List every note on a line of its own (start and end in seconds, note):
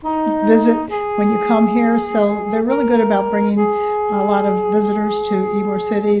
0.02 0.87 D#4
0.87 2.64 G#4
2.66 3.53 A#4
3.53 6.18 G#4